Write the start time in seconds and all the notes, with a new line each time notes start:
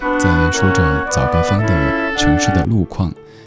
0.00 B3 D4 F#4 B4
0.52 A#3 C#4 C#5
1.05 B3 D5
1.32 B4
1.57 C#4 E4 A4 E5
2.12 D4 F#5
2.40 C#4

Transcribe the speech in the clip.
在说着早高峰的城市的路况。